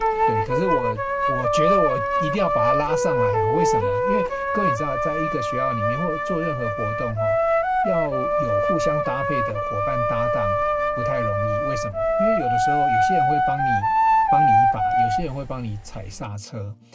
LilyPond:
\new Staff \with { instrumentName = "flute" } { \time 4/4 \tempo 4 = 126 a'4 b'4 cis''4 d''4 | cis''4 d''4 b'4 a'4 | b'4 cis''4 d''2~ | d''2. e''4 |
fis''8 e''8 d''2 cis''4 | d''1~ | d''4 e''4 fis''2~ | fis''8 g''8 a''4 g''4 fis''4 | }